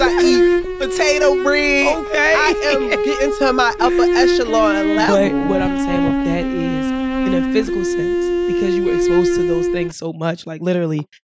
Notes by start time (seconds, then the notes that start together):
0.00 F4
0.62 F#4
1.91 G#4
3.79 F4
4.47 D#4
5.14 C#4
6.38 C4
7.66 F4